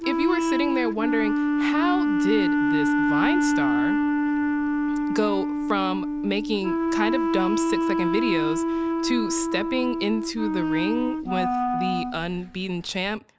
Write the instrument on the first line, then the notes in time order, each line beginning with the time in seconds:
clarinet
0.00 E4
0.96 D4
6.61 E4
10.33 D#4
11.22 B3